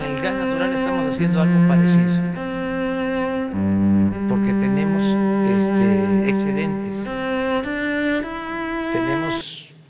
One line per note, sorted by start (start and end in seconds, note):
0.00 1.17 C4
1.17 2.35 F3
2.35 3.52 C4
3.52 4.11 G2
4.11 7.05 G3
7.05 7.64 C4
7.64 8.22 D4
8.22 9.40 E4